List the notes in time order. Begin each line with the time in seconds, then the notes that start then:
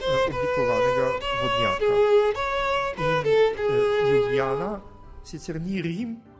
0.00 C5
0.31 B4
1.20 C#5
1.79 G#4
2.34 C#5
2.97 B4
3.24 A4
3.57 G#4